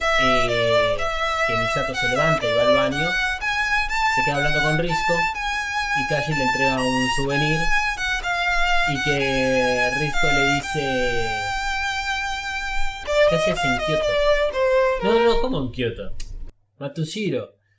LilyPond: \new Staff \with { instrumentName = "violin" } { \time 4/4 \tempo 4 = 124 e''4 d''4 e''2 | fis''8 e''8 d''4 fis''4 gis''4 | a''4 fis''4 a''4 gis''4~ | gis''4 a''4 ais''4 gis''4~ |
gis''8 fis''8 f''4. fis''8 gis''4~ | gis''4 f''4 g''2~ | g''2. d''8 dis''8 | f''8 dis''8 d''4 c''4 ais'4 | }